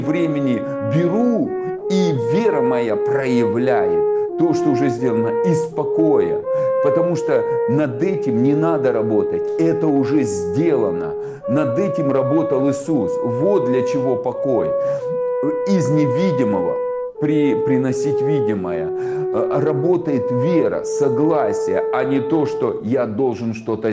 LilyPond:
\new Staff \with { instrumentName = "horn" } { \time 4/4 \tempo 4 = 84 cis'2 fis'8 gis'8 ais'4 | gis'8 ais'8 gis'4 f'4 ais'4 | gis'4 c''4 ais'4 gis'4~ | gis'1 |
cis''2 b'2 | cis''4 b'2. | a'4 gis'4 fis'2 | b'4 a'2. | }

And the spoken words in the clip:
времени, беру, и вера моя проявляет то, что уже сделано, из покоя. Потому что над этим не надо работать. Это уже сделано. Над этим работал Иисус. Вот для чего покой. Из невидимого при, приносить видимое. Э, работает вера, согласие, а не то, что я должен что-то